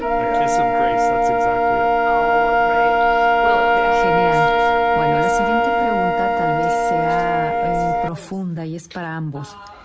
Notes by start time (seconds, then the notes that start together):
0.00 A#3 D4 A#4 F5